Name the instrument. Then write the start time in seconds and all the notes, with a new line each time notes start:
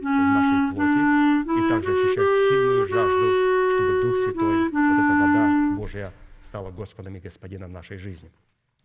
clarinet
0.00 C#4
0.75 D4
1.44 E4
1.82 F#4
2.15 G4
2.88 F#4
4.33 E4
4.71 D4